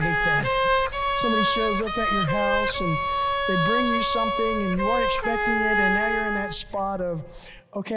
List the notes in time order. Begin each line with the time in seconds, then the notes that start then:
0.00 G#4
0.43 C5
0.92 C#5
1.86 D#5
2.27 C5
2.73 C#5
4.77 C5
5.22 G#4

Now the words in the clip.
hate that. Somebody shows up at your house and they bring you something and you weren't expecting it, and now you're in that spot of, okay,